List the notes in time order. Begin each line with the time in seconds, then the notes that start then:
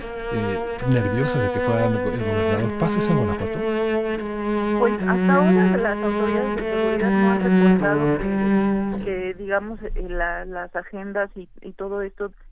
0.00 A#3
0.80 B3
2.18 A3
2.60 G#3
3.39 A3
4.19 G#3
4.99 F#3
5.77 G#3
6.59 A3
7.01 G3
7.40 F#3
7.79 D3
8.20 G3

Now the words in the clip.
eh, nerviosas de que fuera el gobernador. ¿Pasa eso en Guanajuato? Pues hasta ahora las autoridades de seguridad no han reportado que, que digamos, eh, la- las agendas y, y todo esto